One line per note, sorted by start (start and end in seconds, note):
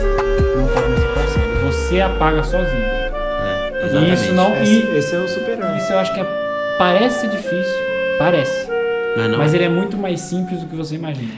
0.00 0.62 G4
0.64 2.48 A#4
2.48 3.10 C5
3.11 3.71 D5
3.71 5.56 C5
5.59 6.18 E5
6.18 7.42 D5
7.43 8.66 C5
8.67 9.91 A#4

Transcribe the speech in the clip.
não pode mais ser passada. E Você apaga sozinho. É, exatamente. isso não- esse, e- esse é o super Isso eu acho que é- parece difícil. Parece. Não é não? Mas ele é muito mais simples do que você imagina.